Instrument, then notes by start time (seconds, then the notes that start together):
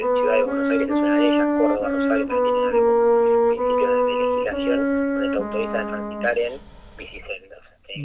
bassoon
0.00 B3
0.45 C#4
0.88 D4
1.81 C#4
2.28 B3
2.70 A#3
3.55 B3
4.50 C#4
5.38 G#3